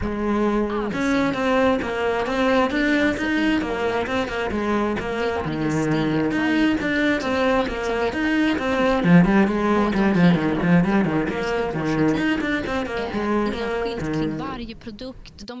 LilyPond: \new Staff \with { instrumentName = "cello" } { \time 4/4 \tempo 4 = 133 gis2 cis'4 c'4 | ais4 c'4 d'4 dis'4 | ais4 c'8 ais8 gis4 ais4 | dis2 dis'4 d'4 |
c'4 ais4 dis'4 c'4 | f8 g8 gis4 g8 f8 dis8 f8 | g8 dis8 ais4 dis4 dis'8 d'8 | c'8 ais8 gis4 ais4 dis4 | }